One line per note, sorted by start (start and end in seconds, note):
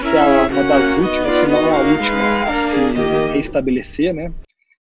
0.00 0.48 C#4
0.00 0.51 E4
0.00 0.25 A#4
0.00 0.51 E5
0.25 0.49 G#4
0.50 1.02 A#3
0.50 0.97 C#4
0.50 1.23 F#4
0.50 0.99 F#5
0.97 1.74 B3
0.97 2.43 D#4
0.97 1.23 D#5
1.23 1.49 F4
1.23 1.48 D5
1.48 1.98 F#4
1.48 1.71 D#5
1.71 1.98 A#3
1.71 2.92 F5
1.98 2.46 G#3
1.98 2.45 B4
2.45 2.95 A#3
2.45 2.95 D4
2.45 2.69 A#4
2.70 2.94 G#4
2.93 3.45 D#3
2.93 3.43 A#3
2.93 3.44 G4
2.93 3.41 D#5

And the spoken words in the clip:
ser a, uma das últimas, se não a última, a se reestabelecer, né?